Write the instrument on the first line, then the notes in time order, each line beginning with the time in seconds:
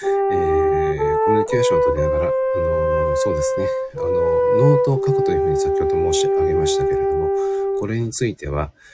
horn
0.02 G4
0.97 A4
1.48 B4
1.95 C5
3.95 B4
4.91 G4